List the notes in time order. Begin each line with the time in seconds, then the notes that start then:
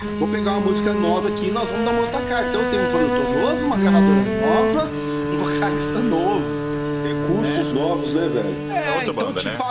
0.01 G#3
1.60 A#3
2.12 B3
3.72 G3
4.25 A3
4.79 D3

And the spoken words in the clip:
Vou pegar uma música nova aqui e nós vamos dar uma outra cara. Então eu tenho um produtor novo, uma gravadora nova, um vocalista novo. Recursos novos, né, velho? É, outra então, banda, tipo, né?